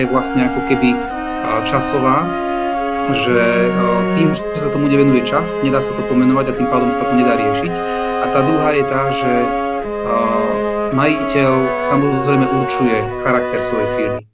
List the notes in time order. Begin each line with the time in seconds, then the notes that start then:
0.00 A#3 C#4 F5 F#5
1.09 C4 D#4 D#5
2.18 C#4 F4 F5
2.73 G#4 C#5
3.28 F#3 A#4 D#5
4.36 G#3 G#4 C5
6.55 C#4 C#5 F5
7.64 C4 D#5 F#5
8.72 C#4 C#5 F5
9.83 G#3 C5 D#5
10.91 C#4 C#5 E5
11.48 B3
12.01 A#3 F#4 F#5
13.08 B3 B4 D#5